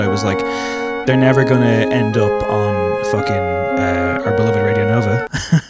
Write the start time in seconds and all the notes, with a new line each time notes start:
0.00 A#3 C#4 A#4 F#5
1.04 C4 D#4 G#4 G#5
2.11 G#3 G#4 C5
3.16 C#4 C#5 F5
3.69 C4
4.21 A#3 A#4 F#5